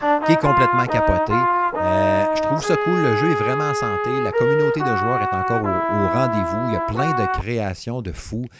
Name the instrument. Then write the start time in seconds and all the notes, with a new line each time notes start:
trombone
0.01 D4
0.21 D#4
0.43 F4
0.89 D#4
1.30 F4
1.75 D#4
2.62 G#4
4.32 A#4
4.79 F#4
5.64 E4
6.97 F#4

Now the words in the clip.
qui est complètement capoté. Euh, je trouve ça cool. Le jeu est vraiment en santé. La communauté de joueurs est encore au, rendez-vous. Il y a plein de créations de fous.